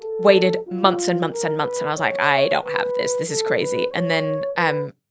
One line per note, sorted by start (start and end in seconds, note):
0.00 0.65 A4
0.66 1.30 F4
1.30 1.60 A#4
1.60 1.92 B4
1.94 2.60 C#5
2.63 3.28 B4
3.28 3.59 A4
3.59 3.90 B4
3.90 4.55 C#5
4.56 4.89 B4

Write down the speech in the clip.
waited months and months and months, and I was like, I don't have this. This is crazy. And then um,